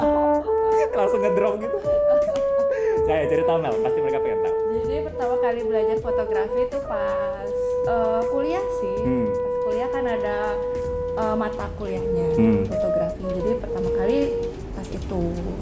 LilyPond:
\new Staff \with { instrumentName = "horn" } { \time 4/4 \tempo 4 = 132 d'4 a'4 b'4. cis''8 | d''4 cis''4 a'4 b'4 | a'2.~ a'16 b'8.~ | b'16 a'4 b'8 a'8 b'8 cis''16 dis''16 cis''8.~ |
cis''16 b'2.~ b'8.~ | b'1~ | b'2 ais'2 | dis''4 cis''8 b'8 ais'2 | }